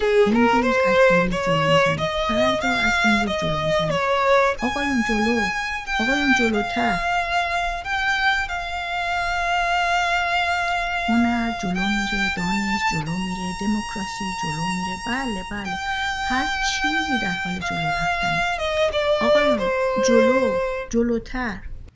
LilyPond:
\new Staff \with { instrumentName = "violin" } { \time 4/4 \tempo 4 = 92 gis'8 ais'8 c''4 cis''4 dis''4 | f''4 dis''4 cis''4 gis''4~ | gis''4 g''4 f''2 | g''4 f''2.~ |
f''2 g''4 a''4 | ais''1 | g''2. f''4~ | f''8 dis''8 d''4 c''2 | }